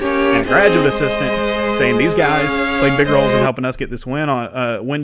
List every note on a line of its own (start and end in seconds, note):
0.00 0.44 A#3
0.00 0.45 C#4
0.00 0.44 G4
0.00 0.43 C#5
0.45 0.67 C4
0.45 0.90 C4
0.45 0.89 G#4
0.45 2.17 D#5
0.67 0.86 D#4
0.86 2.20 G#3
0.86 3.25 G#4
0.86 2.19 C5
2.17 3.06 C#4
2.17 3.04 C#5
2.17 3.04 F5
3.04 3.46 G#3
3.04 3.46 C5
3.04 3.46 D#5
3.30 3.46 F#4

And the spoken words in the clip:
and a graduate assistant saying these guys played big roles in helping us get this win on uh, win